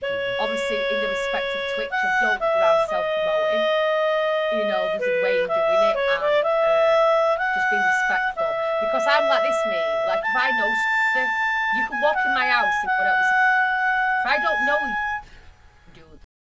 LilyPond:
\new Staff \with { instrumentName = "clarinet" } { \time 4/4 \tempo 4 = 126 cis''1 | fis''4 e''4 dis''2~ | dis''2~ dis''8 b'4 e''8~ | e''8 cis''8 d''8 e''2 fis''8~ |
fis''4. e''2~ e''8~ | e''4. a''2~ a''8~ | a''4 gis''8 fis''8 gis''4 fis''4~ | fis''2 gis''2 | }